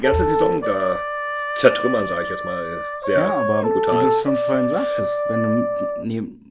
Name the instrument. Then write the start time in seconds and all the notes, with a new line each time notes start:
horn
0.03 A4
0.61 D5
3.02 C#5
3.63 A4
4.25 D5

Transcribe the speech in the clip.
ganze Saison da zertrümmern, sage ich jetzt mal sehr Ja, aber brutal. wie du schon vorhin sagtest, wenn du nee,